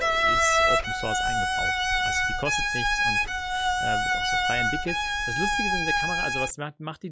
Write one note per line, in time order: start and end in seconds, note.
0.00 0.81 E5
0.83 2.45 F#5
2.45 3.26 G#5
3.27 4.86 F#5
4.86 6.49 G#5